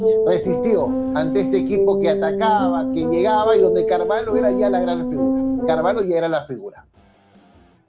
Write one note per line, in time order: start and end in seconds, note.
0.00 0.43 A3
0.45 0.85 B3
0.85 1.71 C4
1.73 2.58 G3
2.58 3.00 C4
3.01 3.42 B3
3.42 4.28 A3
4.31 5.15 B3
5.15 5.58 C4
5.58 6.00 B3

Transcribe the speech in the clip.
resistió ante este equipo que atacaba, que llegaba y donde Carvalho era ya la gran figura. Carvalho ya era la figura.